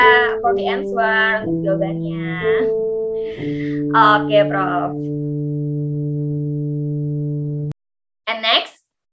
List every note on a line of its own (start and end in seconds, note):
0.00 0.44 A3
0.44 1.40 G3
1.43 2.40 E3
2.41 3.37 A3
3.39 7.72 D3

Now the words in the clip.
for the answer untuk jawabannya. Oke, okay, Prof. And next?